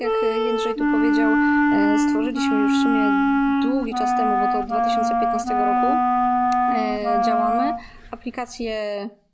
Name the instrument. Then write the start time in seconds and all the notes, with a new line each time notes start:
clarinet
0.00 A4
0.76 D4
2.31 C#4
3.88 B3
4.66 A#3
5.44 B3
7.01 A#3